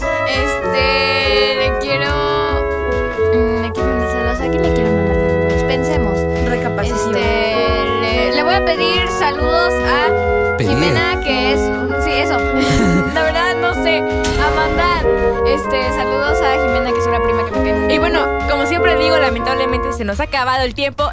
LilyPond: <<
  \new Staff \with { instrumentName = "trumpet" } { \time 4/4 \tempo 4 = 96 e''4 dis''2 cis''4~ | cis''2 dis''4 e''4~ | e''2. b'4 | cis''4 dis''4 cis''4 dis''4 |
f''4 fis''2 f''4~ | f''4 fis''2 f''4 | dis''8 cis''8 c''4 f''4 cis''4 | dis''4 f''2 cis''4 | }
  \new Staff \with { instrumentName = "horn" } { \time 4/4 dis''8 cis''4. c''4 gis'4~ | gis'4 a'2 gis'4~ | gis'1 | fis'1 |
gis'4 fis'4 gis'2~ | gis'4 ais'4 gis'2 | ais'4 gis'4 c''4 ais'4 | gis'4. ais'8 c''4 ais'4 | }
  \new Staff \with { instrumentName = "trombone" } { \time 4/4 e'8 gis'8 a'4 gis'8 fis'8 e'4~ | e'2 fis'4 b4~ | b2. e'8 dis'8 | cis'4 b4 fis4 b4~ |
b4 cis'4 gis4 cis'4~ | cis'2 dis'4 cis'4 | ais4 dis'4 fis'4 f'4 | dis'4 cis'4 c'4 f'4 | }
  \new Staff \with { instrumentName = "tuba" } { \time 4/4 cis'4 fis4 gis4 cis4 | cis'8 b8 a4 fis4 e4~ | e2. gis4 | ais4 b4 ais4 b4 |
gis4 ais4 c'4 cis'4 | c'4 ais4 c'4 cis'4 | g4 gis4 a4 ais4 | c'4 cis'4 a4 ais4 | }
>>